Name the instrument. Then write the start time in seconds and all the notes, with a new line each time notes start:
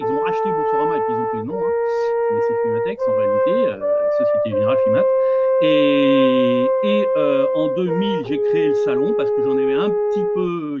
horn
0.00 A4
1.49 A#4
2.98 C5
3.79 D5
4.51 C5
7.86 A#4
8.24 G#4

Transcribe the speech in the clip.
Ils ont racheté Boursorama et puis ils ont pris le nom, hein. mais c'est Fimatex en réalité, euh, Société Générale Fimat. Et, et euh, en 2000, j'ai créé le salon parce que j'en avais un petit peu,